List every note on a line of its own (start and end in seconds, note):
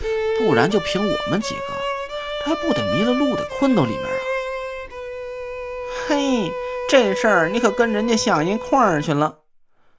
0.02 0.70 A4
0.70 1.40 D5
1.40 2.09 C#5
2.09 3.48 D5
3.48 4.88 C5
4.90 9.07 B4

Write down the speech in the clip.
不然就凭我们几个，这还不得迷了路，得困到里面啊！”嘿，这事儿你可跟人家想一块儿去了。